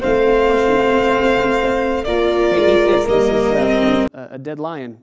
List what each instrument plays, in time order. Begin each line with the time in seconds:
0.00 tuba A3, viola C4, flute C5, violin F5
2.04 tuba A#3, viola F4, flute A#4, violin D5
2.55 tuba G#3
3.06 tuba G3, viola A#3, violin D#5
3.58 viola C4